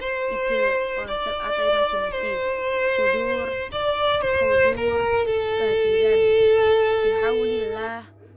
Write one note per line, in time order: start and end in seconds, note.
0.00 1.05 C5
1.08 2.11 D5
2.11 3.69 C5
3.72 4.21 D5
4.21 4.74 C5
4.77 5.26 A#4
5.26 7.89 A4